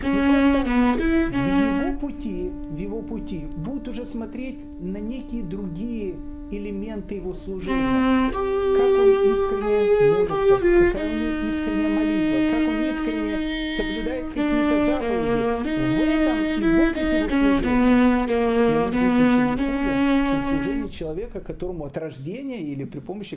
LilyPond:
\new Staff \with { instrumentName = "viola" } { \time 4/4 \tempo 4 = 92 cis'4 b8 e'8 cis'4 d'4~ | d'1~ | d'2.~ d'8. c'16~ | c'8. g'2 gis'4 g'16~ |
g'16 f'8 dis'2.~ dis'16~ | dis'2 d'4 ais4 | dis'4. e'8 dis'8 cis'8 b4 | ais4 b4 cis'2 | }